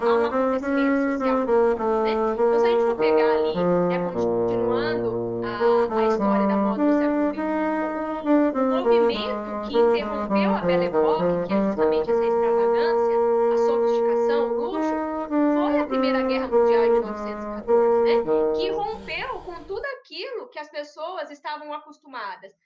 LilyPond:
\new Staff \with { instrumentName = "bassoon" } { \time 4/4 \tempo 4 = 102 ais8 c'8 cis'4 c'8 ais8 a4 | ais4 dis4 f4 ais,4~ | ais,4. ais8 a8 g4 d'8~ | d'8 dis'4. d'8 c'8 ais8 gis8~ |
gis8 ais8 gis8 g8 f8 dis8 f8 g8 | dis8 ais2.~ ais8~ | ais4 dis'4 d'4 c'4 | ais4 gis4 ais4 dis4 | }